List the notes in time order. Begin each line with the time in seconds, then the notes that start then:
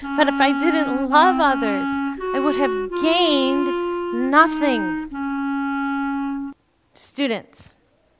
0.02 C#4
1.08 C4
1.43 C#4
2.17 F#4
2.88 F4
4.34 D#4
5.11 C#4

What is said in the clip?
but if I didn't love others, I would have gained nothing. Students,